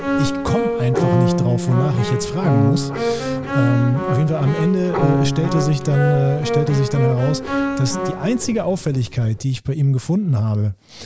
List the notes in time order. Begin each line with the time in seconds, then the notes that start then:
0.00 C#4
0.46 A#3
0.98 F3
1.71 F#3
1.97 G#3
2.43 C#3
2.95 A#3
3.18 C4
3.46 C#4
3.95 F#3
4.45 G#3
4.97 C#3
5.45 F#3
5.92 B3
6.42 A#3
6.68 G#3
6.93 A#3
7.17 C4
7.46 C#4
7.90 F#3